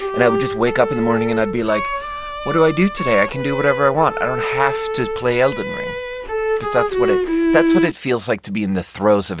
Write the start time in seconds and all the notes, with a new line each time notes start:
0.00 G4
0.65 A4
1.68 C#5
2.01 D5
2.96 C#5
3.31 B4
3.96 A4
5.27 B4
6.28 A4
6.61 G#4
6.91 F#4
7.27 E4